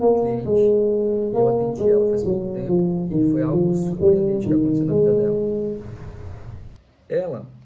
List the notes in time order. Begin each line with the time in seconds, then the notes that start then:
0.00 A#3
0.45 G#3
1.33 A#3
1.78 G#3
2.25 F#3
2.68 F3
3.10 D#3
3.51 F3
4.00 G3
4.45 D#3
4.89 G#3